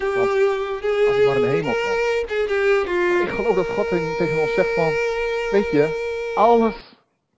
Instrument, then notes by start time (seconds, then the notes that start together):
violin
0.00 G4
0.81 G#4
1.63 A#4
2.28 G#4
2.48 G4
2.87 F4
3.28 A#4